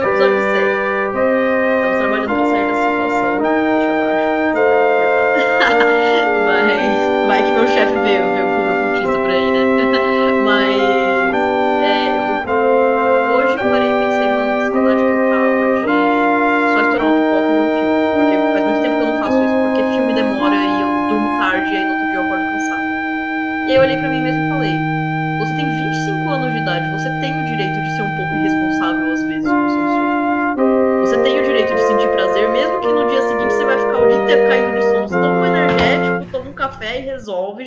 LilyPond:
<<
  \new Staff \with { instrumentName = "trumpet" } { \time 4/4 \tempo 4 = 53 d''4 dis''4 f''4 g''4 | f''2 g''4 f''4 | e''4. f''8 g''4 f''4 | g''4 dis''4 f''4 g''4~ |
g''4 gis''2 g''4~ | g''1~ | g''2 f''4 dis''4~ | dis''4 d''4 dis''4 f''4 | }
  \new Staff \with { instrumentName = "horn" } { \time 4/4 b'4 c''4 ais'2 | c''4 ais'8 gis'8 g'2~ | g'2. c''4 | d''4 c''4 ais'2~ |
ais'4 c''4 ais'2~ | ais'1~ | ais'2. c''4~ | c''4 ais'2 a'4 | }
  \new Staff \with { instrumentName = "trombone" } { \time 4/4 g'2 f'4 dis'4~ | dis'4 d'2. | c'2 d'4 c'4 | g'2 f'4 dis'4~ |
dis'2 f'4 dis'4~ | dis'1~ | dis'2 f'4 g'4 | f'2 ais4 c'4 | }
  \new Staff \with { instrumentName = "tuba" } { \time 4/4 g4 c'4 d'4 dis'4 | a4 ais4 b2 | c'2 b4 a4 | b4 c'4 d'4 dis'4 |
d'4 c'4 d'4 dis'4~ | dis'4 dis2.~ | dis4 dis'4 d'4 c'8 ais8 | a4 ais8 gis8 g4 f4 | }
>>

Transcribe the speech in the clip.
um episódio de série. Estamos trabalhando para sair dessa situação. Deixa abaixo. Parte eu vou cortar. Mas vai que meu chefe vê, vê o clube ocultista por aí, né? Mas é, eu hoje eu parei e pensei, mano, que saudade que eu tava de só estourar uma pipoca e ver um filme. Porque faz muito tempo que eu não faço isso, porque filme demora e eu durmo tarde, e aí no outro dia eu acordo cansada. E aí eu olhei para mim mesmo e falei: você tem 25 anos de idade, você tem o direito de ser um pouco irresponsável às vezes com o seu sono. Você tem o direito de sentir prazer, mesmo que no dia seguinte você vai ficar o dia inteiro caindo de sono. Você toma um energético, toma um café e resolve,